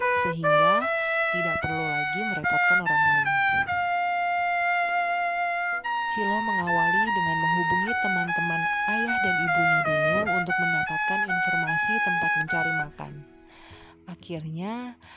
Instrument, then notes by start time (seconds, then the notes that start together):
trumpet
0.00 B4
0.42 D5
0.81 E5
1.61 F#5
2.43 F5
2.85 A5
3.25 G5
3.66 F5
5.83 A#5
6.66 A5
7.06 A#5
7.86 F#5
8.27 G#5
9.07 F#5
9.47 F5
9.84 D#5
10.25 F5
10.48 F#5
10.86 G#5
11.28 F#5
11.66 G#5
12.47 F#5